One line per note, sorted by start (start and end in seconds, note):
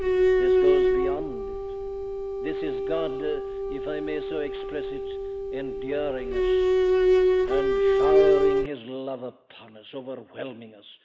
0.00 1.15 F#4
1.15 6.31 G4
6.31 7.47 F#4
7.48 8.64 G4